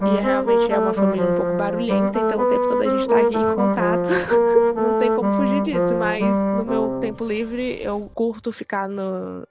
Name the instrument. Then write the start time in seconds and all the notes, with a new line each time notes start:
bassoon
0.00 G3
0.22 C4
0.45 A#3
0.69 A3
0.95 G3
1.16 F3
1.87 G3
2.13 A3
2.36 B3
2.83 C4
3.07 A#3
3.32 A3
3.56 G3
3.77 F3
4.28 A#3
4.74 A3
5.20 G3
5.72 F3
6.18 G3
6.65 C3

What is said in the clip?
E realmente é uma família um pouco barulhenta, então o tempo todo a gente tá aqui em contato. não tem como fugir disso, mas no meu tempo livre eu curto curto ficar no,